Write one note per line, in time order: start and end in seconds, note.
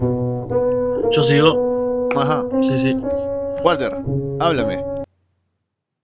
0.00 0.48 B2
0.50 1.01 B3
1.02 1.50 A#3
1.50 2.51 B3
2.51 3.01 C4
3.02 4.03 C#4
4.06 4.56 C#3
4.56 5.04 C#4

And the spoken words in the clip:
Yo sigo. Ajá. Sí, sí. Walter, háblame.